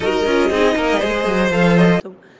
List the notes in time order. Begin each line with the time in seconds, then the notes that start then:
0.00 D#4 F#4 A#4 D#5
0.25 C#4 F4
0.49 C4 D#4 G#4
0.75 A#3 A#4
0.99 G#3 G#4 C5
1.25 F#3
1.50 F3 A4 F5
1.77 D#5